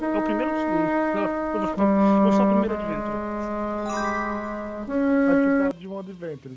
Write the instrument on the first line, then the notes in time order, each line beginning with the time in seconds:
bassoon
0.00 D#4
1.76 G3
2.67 G#3
4.86 C#4